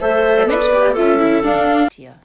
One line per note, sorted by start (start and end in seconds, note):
0.00 0.48 A3
0.00 0.71 A4
0.00 0.47 C5
0.00 0.47 E5
0.47 0.96 B3
0.47 0.92 B4
0.47 0.95 D5
0.72 0.96 G4
0.92 1.42 C#4
0.92 1.18 F4
0.92 1.87 A4
0.92 1.43 E5
1.18 1.42 E4
1.42 1.88 D4
1.42 1.88 F5